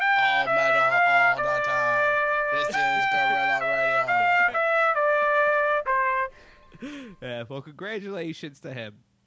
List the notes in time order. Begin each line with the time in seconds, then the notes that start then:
0.00 G5
0.46 E5
0.90 F5
1.37 D5
2.72 G5
3.60 E5
4.07 F5
4.53 E5
4.94 D5
5.86 C5